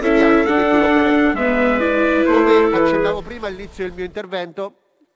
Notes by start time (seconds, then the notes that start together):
0.00 C#4 E4 A4 E5
0.45 D4 F#5
1.33 G#3 B3 B4 E5
1.79 E4 D5
2.26 A3 C5
2.46 A4
2.72 E3 B4
2.92 G#4